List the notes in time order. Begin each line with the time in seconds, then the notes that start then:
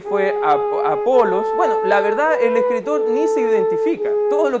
0.04 G#4
1.12 A4
2.26 B4
2.83 A4
3.96 G#4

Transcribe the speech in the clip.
fue Apolos. Bueno, la verdad el escritor ni se identifica. Todo lo